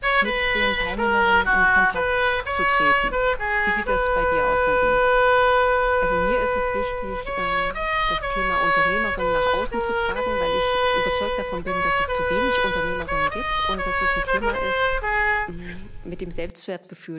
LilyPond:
\new Staff \with { instrumentName = "oboe" } { \time 4/4 \tempo 4 = 124 cis''8 b'4. ais'4 fis'4 | b'4 cis''4. b'8 gis'4 | b'1~ | b'2. cis''4 |
dis''4 cis''2 b'4 | ais'4 b'2. | cis''4 b'2 cis''8 dis''8~ | dis''8 cis''4 c''16 ais'16 c''4 gis'4 | }